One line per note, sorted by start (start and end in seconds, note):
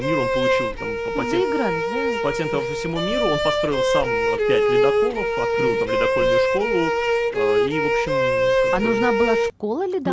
0.00 0.73 C5
0.76 2.95 A#4
2.95 3.69 D5
3.72 4.03 C5
4.03 4.38 A#4
4.38 5.11 G#4
5.15 5.86 A#4
5.86 6.59 C5
6.59 7.32 A#4
7.34 7.70 G#4
7.70 8.06 A#4
8.06 8.78 C5
8.78 9.50 A#4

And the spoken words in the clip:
миру. Он получил там Ну, патент, доигрались, да? патенты по всему миру. Он построил сам э, пять ледоколов, открыл там ледокольную школу. э, и, в общем... А бы- нужна была школа ледокольная?